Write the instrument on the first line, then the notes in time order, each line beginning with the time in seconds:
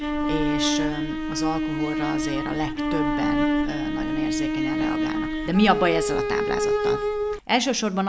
viola
0.00 D4
0.91 D#4
2.76 D4
3.67 D#4
5.53 G#4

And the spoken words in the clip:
és az alkoholra azért a legtöbben nagyon érzékenyen reagálnak. De mi a baj ezzel a táblázattal? Elsősorban